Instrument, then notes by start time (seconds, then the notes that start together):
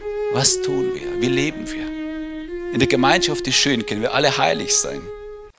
viola
0.00 G#4
0.47 F#4
1.00 F4
1.48 D#4
2.48 F4
3.50 G#4